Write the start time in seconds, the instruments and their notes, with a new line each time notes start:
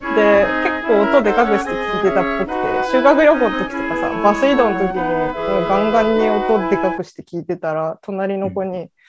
0.00 bassoon C#4, clarinet E4, oboe G#4, flute C#5
0.39 bassoon C4, clarinet D#4, flute D#5
0.80 bassoon C#4, clarinet E4, flute E5
1.01 oboe A#4
1.22 bassoon D#4, clarinet A4, oboe C5, flute F#5
1.43 bassoon C#4, oboe C#5
1.64 bassoon C4, clarinet G#4, oboe D#5, flute G#5
1.87 bassoon G#3
2.05 bassoon C#4, oboe C#5, flute E5
2.45 bassoon D#4, clarinet F#4, oboe B4, flute F#5
2.86 clarinet E4, bassoon E4, flute G#5
3.08 bassoon D#4
3.28 bassoon C#4, clarinet D#4, oboe D#5
3.50 bassoon C4
3.67 bassoon C#4, clarinet E4, oboe G#4
3.89 bassoon B3
4.10 bassoon A3, oboe C#5
4.31 bassoon G#3
4.51 bassoon A3, flute F#5
4.73 bassoon F#3
4.92 bassoon B3, clarinet D#4, oboe B4
5.32 bassoon E3, clarinet G#4, flute E5
6.13 bassoon D#4, clarinet F#4, flute F#5
6.54 bassoon E4, clarinet E4, flute G#5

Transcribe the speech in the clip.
で、結構音でかくして聞いてたっぽくて修学旅行の時とかさバス移動の時に、うんガンガンに音でかくして聞いてたら隣の子に